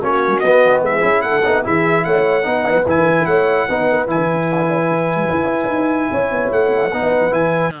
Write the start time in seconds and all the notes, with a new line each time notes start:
0.00 A#3 C#4 F#4 C#5
0.39 B3 D#5
0.46 B3
0.81 G#3 G#4 E5
1.00 C#4 E4
1.21 A3 A4 F#5
1.44 B3 D#4
1.64 E3 E4 G#4 E5
2.04 A3 C#5 F#5
2.43 B3 D#4 B4
2.86 E3 E4 G#5
3.25 A3 C#5 F#5
3.68 B3 D#4 B4
4.06 E3 E4 G#5
5.29 E4
5.68 D#4
6.11 C#4 C#5
6.30 B3
6.51 A3 F#5
6.92 B3 D#4 B4
7.30 E3 E4 G#5